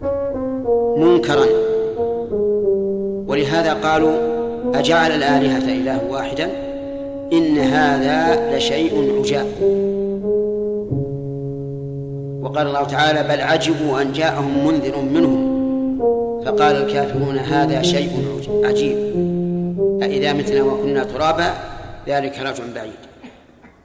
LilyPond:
\new Staff \with { instrumentName = "tuba" } { \time 4/4 \tempo 4 = 91 cis'8 c'8 ais4 a4 ais8 gis8 | g4 gis4 ais4 b4 | c'4 cis'2~ cis'8 c'8~ | c'8 ais4 gis4 g4 gis8~ |
gis8 cis2.~ cis8~ | cis2 cis'4 c'4~ | c'16 ais8. gis4 cis8 dis8 f8 cis8 | gis4 f4 g4 gis4 | }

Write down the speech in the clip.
منكرا. ولهذا قالوا أجعل الآلهة إله واحدا إن هذا لشيء عجاب. وقال الله تعالى بل عجبوا أن جاءهم منذر منهم فقال الكافرون هذا شيء عجيب أإذا متنا وكنا ترابا ذلك رجع بعيد.